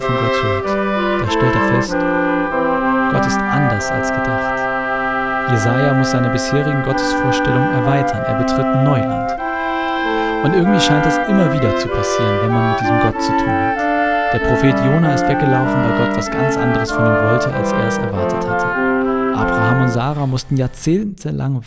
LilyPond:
<<
  \new Staff \with { instrumentName = "flute" } { \time 4/4 \tempo 4 = 96 e''4 d''4 c''4 b'4 | c''4 d''4 e''2~ | e''2. g''4~ | g''8 f''8 e''4. f''8 g''4~ |
g''4 f''4 e''4 d''4 | g''4 a''8 g''8 f''4 e''4 | f''8 g''8 e''2 d''4 | c''8 ais'8 a'4 g'4 a'4 | }
  \new Staff \with { instrumentName = "oboe" } { \time 4/4 c''4 b'4 a'4 g'4~ | g'1~ | g'1~ | g'2. c''4~ |
c''4 g'4. c''8 b'4 | cis''8 d''8 a'2.~ | a'4 ais'4 a'8 g'8 f'4 | g'4 c'8 f'4 e'8 f'4 | }
  \new Staff \with { instrumentName = "clarinet" } { \time 4/4 g'4. f'8 e'4 d'4 | c'4. b8 c'2~ | c'2. d'4~ | d'4 c'2 e'4~ |
e'4 d'4 e'8 f'8 g'4~ | g'8 f'8 e'4 d'4 cis'4 | d'2 cis'4 a4 | g4 a8 ais8 c'2 | }
  \new Staff \with { instrumentName = "bassoon" } { \time 4/4 c'4 g4 a8 g8 f4 | e8 c8 g4 c2~ | c4 c'2 b4~ | b4 c'2 e'4 |
a4 b4 c'4 f'4 | e'8 d'8 cis'4 d'4 a8 g8 | f4 g4 a4 d4 | e4 f4 c4 f4 | }
>>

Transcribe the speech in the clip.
von Gott hört, da stellt er fest, Gott ist anders als gedacht. Jesaja muss seine bisherigen Gottesvorstellungen erweitern, er betritt Neuland. Und irgendwie scheint das immer wieder zu passieren, wenn man mit diesem Gott zu tun hat. Der Prophet Jona ist weggelaufen, weil Gott was ganz anderes von ihm wollte, als er es erwartet hatte. Abraham und Sarah mussten jahrzehntelang